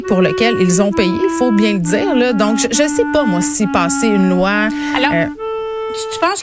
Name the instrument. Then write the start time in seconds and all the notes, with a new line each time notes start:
clarinet
0.00 F#4
0.88 E4
1.80 D4
2.24 C#4
2.69 D4
3.57 C#4
4.48 D4
5.35 A4